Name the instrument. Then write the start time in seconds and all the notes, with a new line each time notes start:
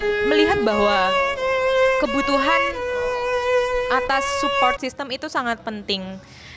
violin
0.00 G#4
0.70 C#5
1.35 C5
2.05 C#5
2.73 B4
4.09 C#5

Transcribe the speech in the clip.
melihat bahwa kebutuhan atas support system itu sangat penting.